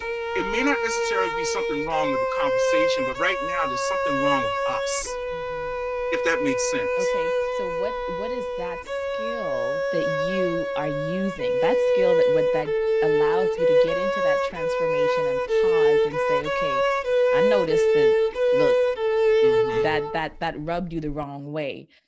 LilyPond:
\new Staff \with { instrumentName = "violin" } { \time 4/4 \tempo 4 = 95 ais'2. c''4~ | c''4 cis''2. | b'1~ | b'2 cis''2~ |
cis''2 b'2 | a'4. b'8 cis''4 b'4~ | b'8 a'4 b'8 cis''4 b'4 | a'4 b'4 a'2 | }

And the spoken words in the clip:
it may not necessarily be something wrong with the conversation, but right now there's something wrong with us. Mm-hmm. If that makes sense. Okay. So what what is that skill that you are using? That skill that what that allows you to get into that transformation and pause and say, okay, I noticed that look, mm-hmm. that that that rubbed you the wrong way.